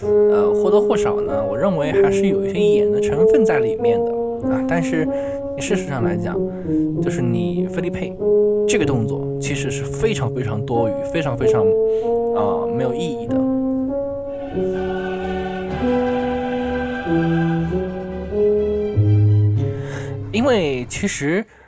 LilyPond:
\new Staff \with { instrumentName = "tuba" } { \time 4/4 \tempo 4 = 95 gis2 cis'4 g4 | gis4 a4 ais4 c'4 | cis'4 fis8 f8 fis8 dis8 f4 | fis4 gis4 cis2~ |
cis4 cis'4 a4 ais4~ | ais4 c'4 cis'4 fis4~ | fis4 b2 e4 | fis4 gis4 gis,4 cis4 | }